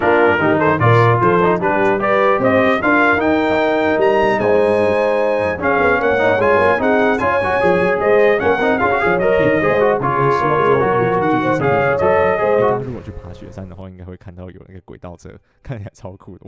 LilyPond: <<
  \new Staff \with { instrumentName = "trumpet" } { \time 4/4 \tempo 4 = 150 ais'4. c''8 d''4 c''4 | b'4 d''4 dis''4 f''4 | g''2 ais''4 gis''4~ | gis''2 f''4 fis''4 |
gis''4 fis''4 gis''2 | dis''4 fis''4 f''4 dis''4~ | dis''4 cis''2. | fis''4 f''4 dis''2 | }
  \new Staff \with { instrumentName = "horn" } { \time 4/4 f'4 g'8 a'8 ais'4 a'4 | g'4 b'4 c''4 ais'4~ | ais'2. c''4~ | c''2 gis'4 cis''4~ |
cis''4 gis'4 cis''2 | c''4 ais'4 gis'8 cis''4. | c''4 gis'4 ais'2~ | ais'8 c''8 cis''2 c''4 | }
  \new Staff \with { instrumentName = "trombone" } { \time 4/4 d'4 dis'4 f'4. dis'8 | d'4 g'2 f'4 | dis'1~ | dis'2 cis'4. dis'8 |
f'4 dis'4 f'8 fis'8 gis'4~ | gis'4 cis'8 dis'8 f'16 fis'16 gis'8 ais'4 | gis'8 fis'8 f'2 fis'4~ | fis'4 gis'4 a'4 gis'8 fis'8 | }
  \new Staff \with { instrumentName = "tuba" } { \time 4/4 ais4 dis4 ais,4 f4 | g2 c'4 d'4 | dis'2 g4 gis4~ | gis2 cis'8 b8 ais4 |
gis8 ais8 c'4 cis'4 f8 fis8 | gis4 ais8 c'8 cis'8 f8 fis8 dis8 | gis4 cis4 ais8 gis8 fis8 f8 | dis4 cis4 fis4 gis4 | }
>>